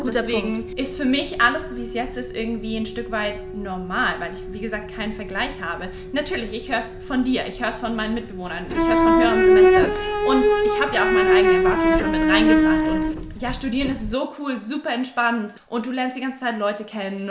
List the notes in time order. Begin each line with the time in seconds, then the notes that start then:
0.00 F#4
8.75 E4
9.27 F#4
9.84 G#4
10.92 F#4
11.72 E4
12.01 D#4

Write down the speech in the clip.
Ah. Guter Deswegen ist für mich alles, wie es jetzt ist, irgendwie ein Stück weit normal, weil ich, wie gesagt, keinen Vergleich habe. Natürlich, ich höre es von dir, ich höre es von meinen Mitbewohnern, ich höre es von höheren Semestern. Und ich habe ja auch meine eigenen Erwartungen schon mit reingebracht. Und ja, studieren ist so cool, super entspannt und du lernst die ganze Zeit Leute kennen